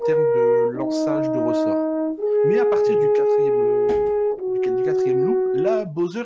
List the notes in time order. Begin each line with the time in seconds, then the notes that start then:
0.00 A#4
0.74 D#4
2.18 G#4
4.38 F#4